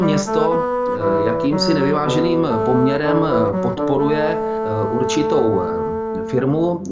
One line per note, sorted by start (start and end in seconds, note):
0.00 0.24 G3
0.25 0.49 A3
0.49 0.98 B3
0.98 1.48 E3
1.50 2.00 F#3
2.02 2.47 B2
2.47 2.97 A3
3.02 3.27 D3
3.27 3.51 E3
3.51 3.75 F#3
3.75 3.97 D3
3.97 6.72 A3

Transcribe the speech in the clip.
město jakýmsi nevyváženým poměrem podporuje určitou firmu